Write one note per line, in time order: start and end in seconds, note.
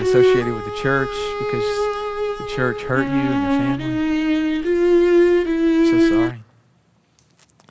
0.00 0.40 F#4
0.40 2.93 G#4
2.93 3.78 C#4
3.78 4.63 D#4
4.63 5.45 F4
5.45 6.30 E4